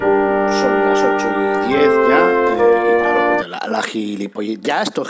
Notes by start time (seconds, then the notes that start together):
0.00 G3 D4 G4 A#4
1.70 A3 C4 C5
2.12 F4
2.56 A#3 D5
3.02 D4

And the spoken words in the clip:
Son las 8 y 10 ya, eh, y claro, de la, gilipollez, ya esto es